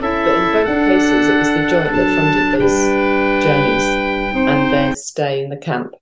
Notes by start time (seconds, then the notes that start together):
0.00 C#4 E4 A4 E5
0.65 D4 F#5
1.93 F#3 A5
2.59 G3 B4 G5
4.31 C4 D#4 C5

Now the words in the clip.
But in both cases, it was the joint that funded those journeys and their stay in the camp.